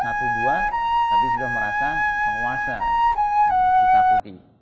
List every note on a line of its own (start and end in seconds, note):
0.00 0.70 G#5
0.70 1.37 A#5
1.37 2.76 G#5
2.79 3.14 A#5
3.15 3.50 G#5
3.50 4.20 F#5